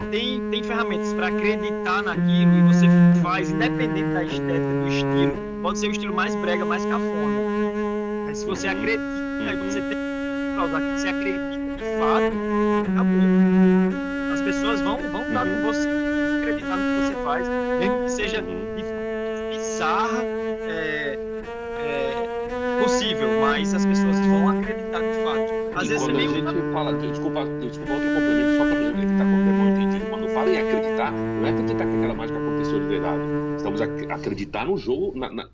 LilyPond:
\new Staff \with { instrumentName = "cello" } { \time 4/4 \tempo 4 = 56 gis2 f4 dis4 | cis4 gis2. | cis'2. a8 gis8 | fis4 cis'4 d'4. cis'8 |
b4 a2. | ais4 b8 a8 g4 a4 | d2 d'4 g4 | a4 a,4 d2 | }